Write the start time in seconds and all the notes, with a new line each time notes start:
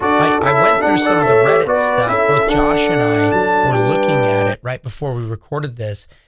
0.00 D4 F#4 A4 D5
0.40 C#4 E4 E5
0.79 D4 F#5
1.01 A4 D5
1.22 A3 C#5 E5
1.44 G4
1.65 B3 F#4 B4 D5
2.06 C#4 E4 A4 E5
2.47 D4 F#5
3.31 F#3 A5
3.71 G3 B4 G5